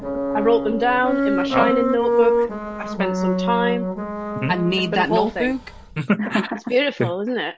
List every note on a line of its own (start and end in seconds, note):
0.00 0.98 C#3
1.01 1.48 C#4
1.48 1.98 C4
1.98 2.47 A#3
2.48 2.96 G#3
2.96 3.95 F#3
3.95 4.94 G#3